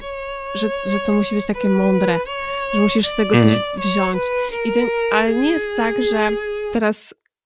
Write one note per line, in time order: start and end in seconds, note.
0.00 1.50 C#5
1.54 2.25 B4
2.25 3.00 C#5
3.02 3.77 D5
3.77 4.13 C#5
4.13 4.50 B4
4.50 5.25 A#4
5.25 6.75 G#4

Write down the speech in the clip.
że, że to musi być takie mądre, że musisz z tego coś Mhm. wziąć. I to, ale nie jest tak, że teraz